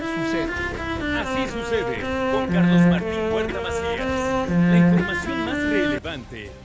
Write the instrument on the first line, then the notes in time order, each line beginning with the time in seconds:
cello
0.00 E4
0.48 F4
0.77 E4
1.00 D4
1.23 C4
1.49 A#3
2.01 C4
2.48 F3
2.99 A3
3.51 A#3
3.97 C4
4.47 F3
5.00 F4
5.25 E4
5.49 D4